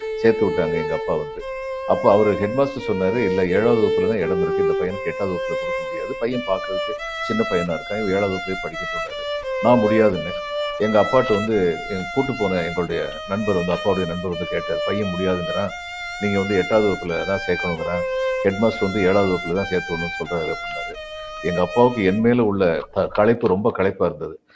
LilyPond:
\new Staff \with { instrumentName = "violin" } { \time 4/4 \tempo 4 = 86 a'2 c''2 | ais'4 a'4 g'4 c''4~ | c''4 d''4 e''4 f''4~ | f''8 e''8 d''8 c''4 d''4 e''8~ |
e''8 f''2 dis''4.~ | dis''8 d''4 dis''4 f''4.~ | f''8 g''4 c''4 f''4. | g''4 f''4 dis''2 | }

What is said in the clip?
சேர்த்து விட்டாங்க எங்க அப்பா வந்து. அப்போ அவர் ஹெட்மாஸ்டர் சொன்னாரு இல்லை ஏழாவது வகுப்புல தான் இடம் இருக்கு. இந்த பையனுக்கு எட்டாவது வகுப்புல கொடுக்க முடியாது. பையன் பார்க்கறதுக்கு சின்ன பையனா இருக்கான். ஏழாவது வகுப்புலேயே படிக்கட்டும்னாரு. நான் முடியாதுன்னு எங்க அப்பாட்ட வந்து எங்க கூட்டு போன எங்களுடைய நண்பர் வந்து அப்பாவுடைய நண்பர் வந்து கேட்டார் பையன் முடியாதுங்கிறான். நீங்க வந்து எட்டாவது வகுப்புல தான் சேர்க்கணுங்கிறான். ஹெட்மாஸ்டர் வந்து ஏழாவது வகுப்புல தான் சேர்த்து விடணும்னு சொல்றாரு அப்படின்னாரு. எங்க அப்பாவுக்கு என் மேல உள்ள த- களைப்பு ரொம்ப களைப்பா இருந்தது.